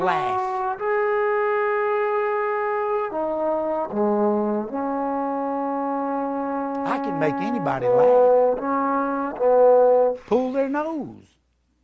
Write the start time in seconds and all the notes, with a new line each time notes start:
0.00 F#4
0.78 G#4
3.11 D#4
3.92 G#3
4.68 C#4
7.79 B3
8.57 C#4
9.36 B3